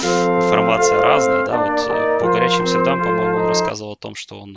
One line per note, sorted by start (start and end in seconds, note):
0.00 0.75 F3
0.00 0.75 C4
0.00 0.74 A4
0.00 1.50 F5
0.75 1.50 A3
0.75 1.12 F4
0.75 1.51 C5
1.12 1.49 C4
1.50 2.20 A#3
1.50 1.87 D4
1.50 2.99 A#4
1.50 2.25 D5
1.91 2.23 D#4
2.20 3.68 F3
2.20 2.60 F4
2.26 3.70 C5
2.62 2.98 C4
2.98 3.35 F4
2.98 3.70 A4
3.36 3.70 D#4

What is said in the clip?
Информация разная, да, вот э, по горячим следам, по-моему, он рассказывал о том, что он